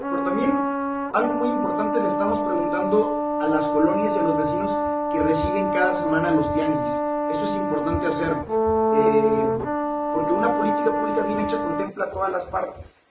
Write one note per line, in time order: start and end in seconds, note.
0.00 1.13 C#4
1.14 8.46 D4
8.46 9.60 A3
9.64 11.89 D4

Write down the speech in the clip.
Pero también, algo muy importante, le estamos preguntando a las colonias y a los vecinos que reciben cada semana los tianguis. Eso es importante hacer, eh, porque una política pública bien hecha contempla todas las partes.